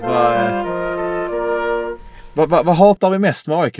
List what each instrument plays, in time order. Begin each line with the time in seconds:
0.00 bassoon A3, clarinet F4, oboe C5, flute F5
0.33 bassoon G3
0.64 bassoon F3, oboe A#4, flute D#5
0.96 oboe A4
1.27 bassoon A#3, oboe A#4, flute D5